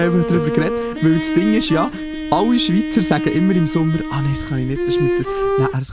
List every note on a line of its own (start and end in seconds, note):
0.00 0.95 A#3
0.95 1.67 D#4
1.67 1.91 D4
1.92 4.75 D#4
4.75 5.23 F4
5.24 5.72 G4